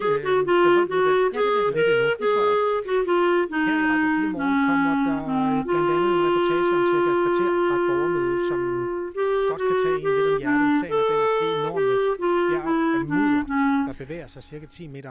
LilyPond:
\new Staff \with { instrumentName = "clarinet" } { \time 4/4 \tempo 4 = 138 gis'8 fis'8 f'4 fis'4 gis'4 | ais'4 gis'4. fis'8 f'4 | dis'2 cis'2 | c'4 f'2.~ |
f'1~ | f'4 g'4 fis'4 g'4 | d'4 a'2 g'4 | f'4 e'4 d'4 cis'4 | }